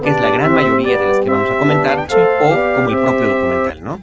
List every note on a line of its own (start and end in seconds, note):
0.00 0.41 B3
0.00 0.44 D4
0.00 2.08 G4
0.00 0.42 D5
0.42 0.85 C4
0.42 0.84 C4
0.42 0.83 E5
0.84 1.26 G3
0.84 1.26 B3
0.84 1.25 D5
1.26 1.65 C4
1.26 1.66 C4
1.26 1.88 E5
1.65 2.06 B3
1.65 2.07 D4
1.88 1.97 F5
1.97 2.07 G5
2.08 2.52 A3
2.08 2.49 A4
2.08 2.49 C5
2.08 2.91 F5
2.49 2.90 B3
2.49 3.70 G4
2.49 2.91 D5
2.90 3.70 C4
2.90 3.70 C5
2.90 3.70 E5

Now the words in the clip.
que es la gran mayoría de las que vamos a comentar, o como el propio documental, ¿no?